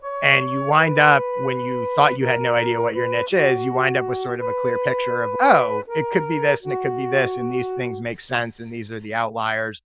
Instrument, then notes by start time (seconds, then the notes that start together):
saxophone
0.00 C#5
0.76 B4
2.19 A#4
2.92 B4
3.30 F#4
4.38 B4
5.86 A#4
6.60 F#4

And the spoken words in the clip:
and you wind up when you thought you had no idea what your niche is you wind up with sort of a clear picture of oh it could be this and it could be this and these things make sense and these are the outliers.